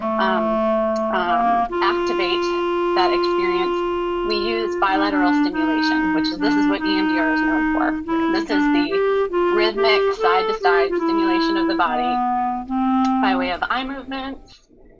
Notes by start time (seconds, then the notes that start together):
0.00 A3
1.25 A#3
1.69 F4
4.88 D#4
5.09 D4
5.50 D#4
6.36 D4
6.76 D#4
8.03 E4
8.46 D4
8.88 G4
9.29 F4
9.74 G4
10.17 A4
10.60 G4
10.89 F4
10.98 E4
11.84 B3
12.66 C4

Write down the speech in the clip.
um, um, activate that experience, we use bilateral stimulation, which is this is what EMDR is known for. right. This is the rhythmic side to side stimulation of the body by way of eye movements.